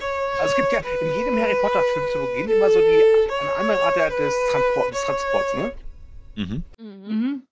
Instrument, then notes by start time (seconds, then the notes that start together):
violin
0.00 C#5
0.83 B4
2.47 A4
3.29 C#5
4.09 B4
4.92 C#5